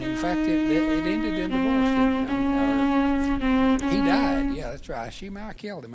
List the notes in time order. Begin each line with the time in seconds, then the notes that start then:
0.00 D#4
1.49 C4
2.28 C#4
3.40 C4
3.81 C#4